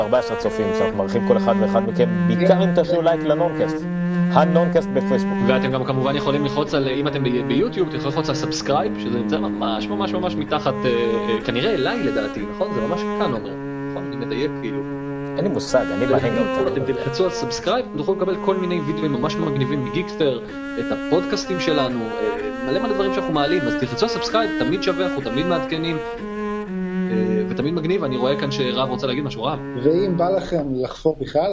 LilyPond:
\new Staff \with { instrumentName = "cello" } { \time 4/4 \tempo 4 = 63 ais8 a8 g4 f4 dis4 | f4 g4 gis4 cis4 | dis4 gis,2 gis4 | cis'4 gis4 cis2~ |
cis8 cis'8 c'8 ais4 gis4.~ | gis4. cis'4 c'8 ais8 c'8~ | c'8 d'8 ais8 dis'8 cis'8 c'8 ais8 gis8 | fis4 gis2 cis4 | }